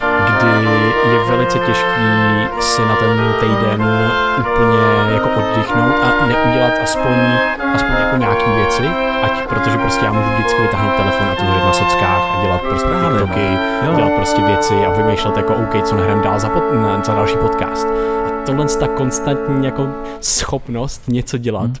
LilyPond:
<<
  \new Staff \with { instrumentName = "oboe" } { \time 4/4 \tempo 4 = 95 d''2 c''2 | d''4 dis''4 f''4 d''4 | dis''4 f''4 g''4 gis''4 | f''4 g''2 f''8 g''8 |
gis''4 g''4 a''2 | e''4 g''4 fis''2 | e''1~ | e''1 | }
  \new Staff \with { instrumentName = "oboe" } { \time 4/4 f'4 ais'4. a'4. | ais'2 c''4 ais'4~ | ais'8 a'8 ais'2 c''4 | gis'4 cis''4 c''4 gis'8 ais'8 |
c''1~ | c''4 ais'8 a'2~ a'8~ | a'1~ | a'1 | }
  \new Staff \with { instrumentName = "trombone" } { \time 4/4 d'8 dis'8 f'2.~ | f'4 g'4 f'2 | dis'4 f'4 dis'2 | cis'8 dis'8 f'4 e'4 f'4~ |
f'4 e'4 f'2 | g'4 e'4 d'2 | cis'1~ | cis'1 | }
  \new Staff \with { instrumentName = "bassoon" } { \time 4/4 ais,8 c8 d8 dis8 f2 | ais4 a8 g8 a4 ais4 | c'4 d'4 dis'4 c'4 | cis'8 c'8 ais4 c'4 cis'4 |
c'8 ais8 c'4 f2 | c'4 cis'4 d'4 d4 | a1~ | a1 | }
>>